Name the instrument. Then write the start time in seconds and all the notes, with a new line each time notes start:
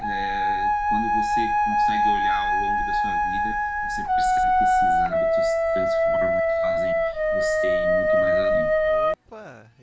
flute
0.00 G#5
4.06 F#5
5.09 E5
7.12 D#5